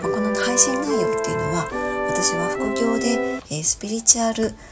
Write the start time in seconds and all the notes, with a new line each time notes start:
0.00 G3 G4 B4 D5
0.44 F4
0.85 A3 E4 A4 C5
1.71 B3 D4 G4 D5
2.54 C4 E5
2.99 B3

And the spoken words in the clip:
この配信内容っていうのは私は副業で、えー、スピリチュアル